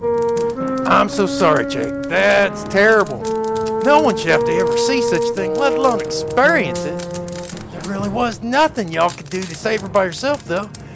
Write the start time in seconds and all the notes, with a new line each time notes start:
0.00 A#3
0.54 C4
1.06 C#4
2.12 G#3
3.19 A3
4.27 A#3
5.34 D#3
6.41 F3